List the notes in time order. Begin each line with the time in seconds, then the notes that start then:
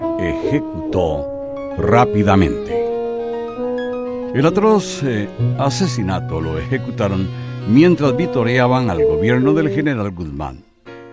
0.00 E4
0.45 D#4
0.92 C#4
1.77 G#3
2.69 A#3
3.56 B3
4.48 F#3
5.38 B2
8.04 B3
8.94 A3
9.41 G3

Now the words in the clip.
ejecutó rápidamente. El atroz eh, asesinato lo ejecutaron mientras vitoreaban al gobierno del general Guzmán.